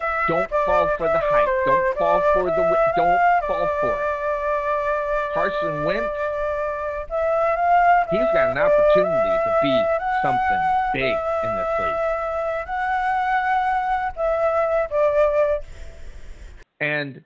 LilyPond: \new Staff \with { instrumentName = "flute" } { \time 4/4 \tempo 4 = 123 e''4 d''4 e''8 d''8 c''4 | d''4 e''4 f''4 d''4~ | d''1~ | d''2~ d''8 e''4 f''8~ |
f''8 e''4 d''4 e''4.~ | e''8 fis''2 e''4.~ | e''2 fis''2~ | fis''4 e''4. d''4. | }